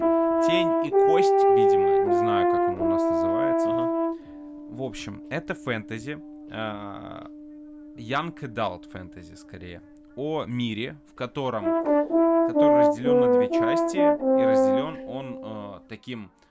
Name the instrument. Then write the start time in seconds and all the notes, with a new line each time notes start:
horn
0.00 E4
0.91 G4
2.06 F4
2.79 E4
4.19 D4
11.61 E4
11.85 D4
12.10 E4
12.54 D4
13.04 B3
13.50 E4
13.95 D4
14.19 C4